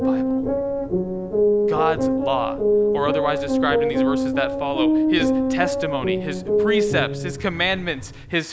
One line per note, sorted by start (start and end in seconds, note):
0.00 0.43 C4
0.45 0.88 C#4
0.91 1.31 F#3
1.31 1.73 G#3
1.75 1.97 A#3
1.97 2.19 C4
2.19 2.58 C#4
2.58 3.01 G#3
3.06 3.47 C#4
3.47 3.69 C4
3.70 3.92 A#3
3.93 4.34 C4
4.34 4.74 C#4
4.74 5.17 D#4
5.19 5.59 C4
5.59 6.01 C#4
6.02 6.45 F#3
6.46 6.89 G#3
6.90 7.33 C#3